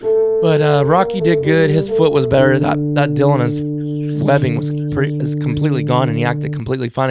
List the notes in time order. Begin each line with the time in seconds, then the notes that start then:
0.02 A3
0.95 A#3
1.19 A3
1.43 G3
1.87 A3
2.36 D3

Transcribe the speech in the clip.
But uh, Rocky did good. His foot was better. That that Dylan his webbing was pretty is completely gone, and he acted completely fine.